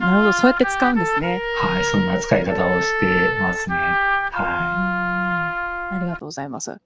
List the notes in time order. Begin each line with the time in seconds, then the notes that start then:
0.00 F4
0.62 G4
0.95 A4
1.21 A#4
2.48 A4
3.68 G4
4.33 F4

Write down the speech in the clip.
なるほど、そうやって使うんですね。はい、そんな使い方をしてますね。はうい。んありがとうございます。